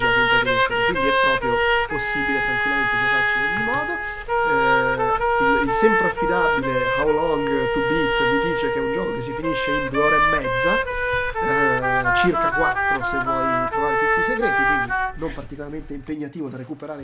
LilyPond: \new Staff \with { instrumentName = "oboe" } { \time 4/4 \tempo 4 = 127 ais'4 c''8 ais'8 c''4 ais'4 | gis'1~ | gis'4 ais'4. a'8 ais'4 | a'4 ais'4 c''4 ais'4~ |
ais'1 | c''4 d''4 c''4 b'4 | a'4 g'8 f'8 e'8 fis'8 g'8 f'8 | e'4 a'4. g'4 fis'8 | }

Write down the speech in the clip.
giochi in tre dimensioni, quindi è proprio possibile tranquillamente giocarci in ogni modo. Eh, il, il sempre affidabile How Long to Beat mi dice che è un gioco che si finisce in due ore e mezza, eh, circa quattro se vuoi trovare tutti i segreti, quindi non particolarmente impegnativo da recuperare